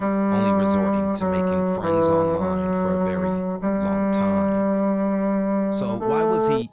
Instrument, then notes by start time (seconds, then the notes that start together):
bassoon
0.00 G3
1.19 F#3
1.80 E3
2.38 F#3
3.61 G3
5.99 A3